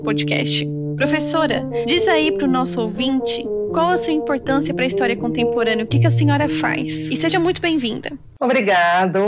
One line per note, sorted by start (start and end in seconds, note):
0.00 0.98 D3
1.00 1.49 D4
1.50 1.71 C4
1.71 1.95 A#3
1.96 2.20 A3
2.22 2.44 G3
2.44 2.93 F3
2.97 3.19 C4
3.19 3.43 A#3
3.43 3.68 G#3
3.68 3.91 F3
3.91 4.40 A#3
4.45 4.66 D#3
4.66 4.90 F3
4.90 5.14 G3
5.17 5.38 D#3
5.38 5.87 A#3
5.90 6.39 A#2
6.39 7.36 D#3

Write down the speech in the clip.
podcast. Professora, diz aí para o nosso ouvinte qual a sua importância para a história contemporânea, o que, que a senhora faz? E seja muito bem-vinda. Obrigado.